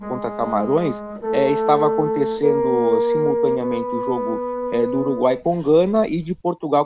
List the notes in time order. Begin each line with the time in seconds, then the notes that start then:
0.00 G#3
1.21 A3
2.40 A#3
3.59 B3